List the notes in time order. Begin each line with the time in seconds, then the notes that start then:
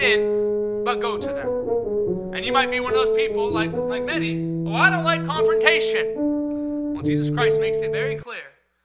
0.00 G#3
1.21 C#4
1.43 B3
1.66 A#3
1.84 G#3
2.07 F#3
2.46 B3
2.88 A3
3.28 G#3
3.49 E3
3.72 B3
4.10 E3
5.35 A3
6.15 D4
7.01 D3
7.37 A3